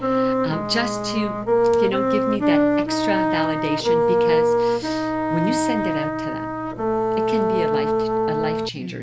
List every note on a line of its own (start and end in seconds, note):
0.00 0.48 C4
0.49 1.45 G#3
1.45 1.90 A#3
1.90 2.39 C4
2.39 2.85 D4
2.85 3.82 D#4
3.83 4.79 A#3
4.81 6.75 D#4
6.77 8.69 A3